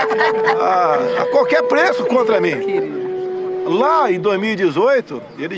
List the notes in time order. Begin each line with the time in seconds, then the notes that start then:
0.00 A4
0.74 B4
2.17 A4
2.53 G4
2.89 F#4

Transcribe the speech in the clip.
a, a, qualquer preço contra mim. Lá em 2018, ele